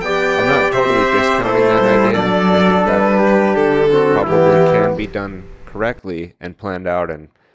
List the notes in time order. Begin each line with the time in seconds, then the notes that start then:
0.00 B3 G4 D5 G5
0.71 C4 C5 E5
1.42 A3 E4 A4 C5
1.79 G3
2.12 F#3 D4 A4 D5
2.84 G3 B4
3.18 G4
3.55 D3 A4
3.90 C4 F#4
4.22 E3 E4 G4
4.28 B3